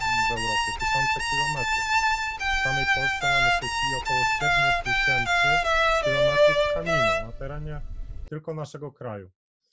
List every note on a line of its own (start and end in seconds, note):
0.00 0.36 A5
0.36 0.76 A#5
0.80 1.19 A5
1.19 1.56 A#5
1.56 2.37 A5
2.39 3.20 G5
3.20 3.61 F5
3.61 4.02 A#5
4.05 4.40 A5
4.40 4.81 F5
4.85 5.25 G5
5.25 5.64 F5
5.64 6.02 E5
6.02 6.83 D5
6.86 7.26 E5